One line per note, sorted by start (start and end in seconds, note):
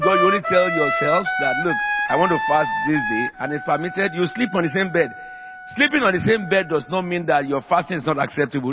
0.00 0.42 D5
0.43 1.24 E5
1.24 1.65 F#5
1.67 2.08 G#5
2.08 2.91 A5
2.92 3.32 G#5
3.32 8.26 F#5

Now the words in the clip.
God, you only tell yourselves that, look, I want to fast this day, and it's permitted. You sleep on the same bed. Sleeping on the same bed does not mean that your fasting is not acceptable.